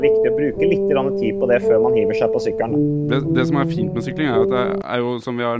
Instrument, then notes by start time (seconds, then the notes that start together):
tuba
0.00 A3
0.56 G3
1.61 A3
2.68 D3
3.23 E3
3.75 F#3
4.32 G3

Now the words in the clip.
viktig å bruke litt tid på det før man hiver seg på sykkelen. Det, det som er fint med sykling, er at det er jo, som vi har